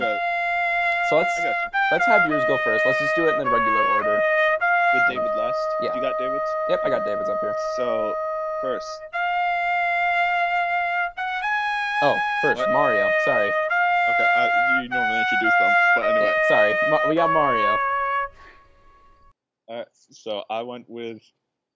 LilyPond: \new Staff \with { instrumentName = "trumpet" } { \time 4/4 \tempo 4 = 105 f''2. g''8 f''8 | dis''2 cis''4 dis''4 | f''4 dis''2.~ | dis''1 |
f''2.~ f''8 fis''8 | gis''2 dis''2 | f''2 fis''4 f''4 | dis''2 cis''2 | }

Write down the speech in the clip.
right. So let's I got you. let's have yours go first. Let's just do it in the regular order. With And- David last. yeah. You got David's. Yep, I got David's up here. So first, Oh, first What? Mario. Sorry. okay, I, you normally introduce them, but anyway. Yeah, sorry. Ma- we got Mario. All right, so I went with